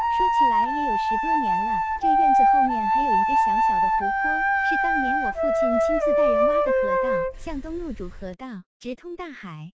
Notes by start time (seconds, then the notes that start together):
0.00 A#5
0.65 A5
2.01 G5
2.67 A5
4.00 G5
5.34 E5
6.00 D5
6.65 C5